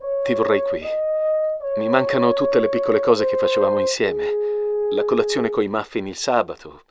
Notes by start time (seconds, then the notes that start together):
0.00 C#5
0.81 D#5
1.60 C#5
3.16 C5
4.02 G#4